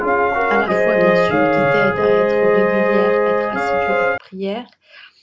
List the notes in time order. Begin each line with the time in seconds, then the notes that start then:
0.00 C#4 F4 G#4 F5
0.33 F#4 A#4
0.66 F#3 G#4 C5 D#5
0.95 F3
1.28 D#3 C#5 F5
1.59 C#3
1.94 G#3 C5 D#5
3.53 C#4 C#5 F5
3.86 C5